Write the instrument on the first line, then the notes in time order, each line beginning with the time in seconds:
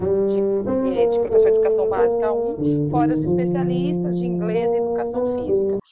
tuba
0.00 G3
0.66 C4
0.95 A#3
1.30 A3
1.95 A#3
2.58 D3
2.91 D#3
3.26 F3
4.53 A#3
5.13 B3
5.47 G3